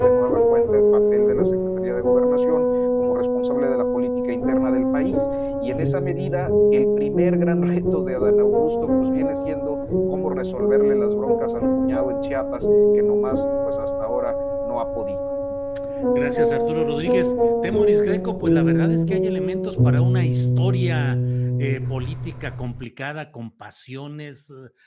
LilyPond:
\new Staff \with { instrumentName = "tuba" } { \time 4/4 \tempo 4 = 88 b8 ais8 gis4 fis4 b4~ | b2~ b8 c'4 cis'8~ | cis'8 cis4 gis4 f4 fis8 | gis8 ais8 c'8 cis'4 fis4 gis8~ |
gis8 ais8 c'8 cis'4 gis4 cis'8~ | cis'2.~ cis'8 b8 | ais4 b8 ais8 gis8 fis8 e4 | fis4 b,2. | }